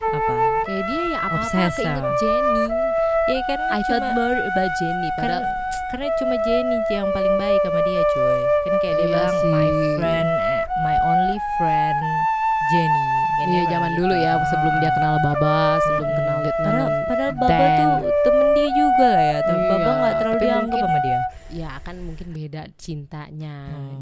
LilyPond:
\new Staff \with { instrumentName = "flute" } { \time 4/4 \tempo 4 = 90 a'4 e''2 d''4 | e''4 fis''2.~ | fis''4 e''4. d''4.~ | d''2. e''4 |
fis''4 gis''4 a''2~ | a''4 fis''2 d''4 | e''2 fis''4 d''4 | fis''4 e''2 fis''4 | }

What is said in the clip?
apa Kayak dia ya apa-apa keinget ah. Jenny. ya karena I cuma thought more about Jenny padahal karena cuma Jenny yang paling baik sama dia cuy kan kayak dia Iya bilang my sih. friend eh, my only friend Jenny kan dia Iya zaman gitu. dulu ya sebelum dia Heeh. kenal Baba, sebelum Mm-mm. kenal Lieutenant padahal padahal Baba Dan. tuh temen dia juga lah ya tapi Baba Iya, nggak terlalu dianggap mungkin- sama dia ya kan mungkin beda cintanya, Hmm.